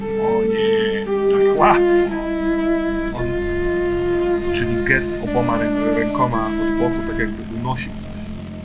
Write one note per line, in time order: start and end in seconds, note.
0.00 1.05 A4
1.05 1.58 G4
1.58 2.09 F4
2.09 3.14 E4
3.16 5.25 F4
5.25 6.30 D4
6.32 7.37 E4